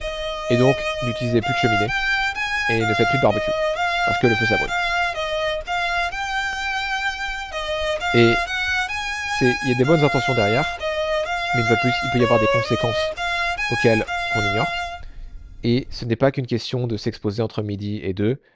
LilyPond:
\new Staff \with { instrumentName = "violin" } { \time 4/4 \tempo 4 = 128 dis''2. f''4 | g''4 gis''4 f''4 dis''4 | f''4 g''4 f''4 dis''4 | f''4 g''2. |
dis''4 f''4 fis''4 gis''4~ | gis''4 f''2 dis''4 | f''2 cis''4 dis''4 | f''4 gis''4 f''2 | }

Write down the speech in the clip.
et donc n'utilisez plus de cheminée, et ne faites plus de barbecue, parce que le feu ça brûle. Et il y a des bonnes intentions derrière, mais une fois de plus, il peut y avoir des conséquences auxquelles qu'on ignore. Et ce n'est pas qu'une question de s'exposer entre midi et 2